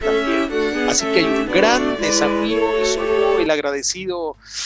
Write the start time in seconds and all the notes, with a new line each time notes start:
0.01 A3 C#4 A4 E5
0.24 E4 G4
0.49 A3 D4 F#4 F#5
0.72 B3 G#4
0.98 A3 C#4 A4 E5
1.22 G4
1.47 B3 D4 F#4 D5
1.73 A3
1.97 G#3 E4 B4
2.47 A3 A4 C#5
2.74 F#4
2.95 G4 A4 C#5